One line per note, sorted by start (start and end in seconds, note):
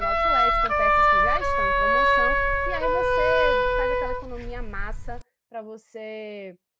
0.00 0.69 E5
0.69 1.39 D5
1.40 2.80 C#5
2.80 4.22 B4